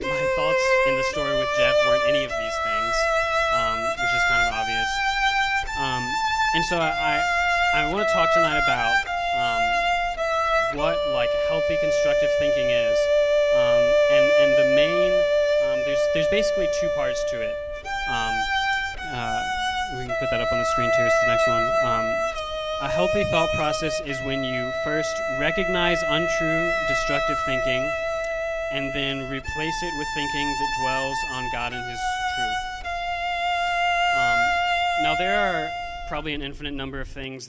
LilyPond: \new Staff \with { instrumentName = "violin" } { \time 4/4 \tempo 4 = 53 c''4 d''4 e''4. f''8 | g''4 a''4 f''4 e''8 f''16 g''16 | f''4 e''8 d''2~ d''8~ | d''2.~ d''8. g''16~ |
g''8. fis''4 e''2 dis''16~ | dis''4~ dis''16 e''2~ e''8.~ | e''2 a''2 | fis''4 f''2. | }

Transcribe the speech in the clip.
my thoughts in the story with Jeff weren't any of these things, um, which is kind of obvious. Um, and so I I want to talk tonight about um, what like healthy constructive thinking is, um, and and the main um, there's there's basically two parts to it. Uh, we can put that up on the screen too. It's the next one. A healthy thought process is when you first recognize untrue, destructive thinking and then replace it with thinking that dwells on God and His truth. Um, now, there are probably an infinite number of things